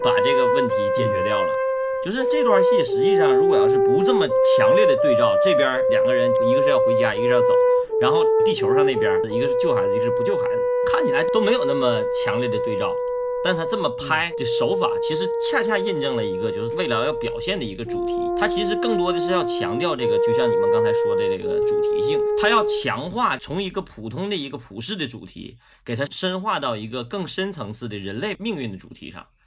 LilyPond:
\new Staff \with { instrumentName = "horn" } { \time 4/4 \tempo 4 = 84 b'4 c''2 b'4 | g'2 c''4 d''4 | c''2 b'4 a'4 | g'8 a'8 b'2.~ |
b'1 | ais'1~ | ais'4 f'2. | ais'2 gis'2 | }